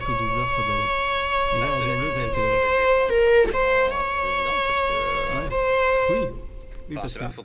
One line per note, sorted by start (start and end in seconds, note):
0.00 2.34 C#5
2.34 3.09 C5
3.09 3.49 A#4
3.53 3.90 C5
3.90 5.48 C#5
5.50 6.29 C5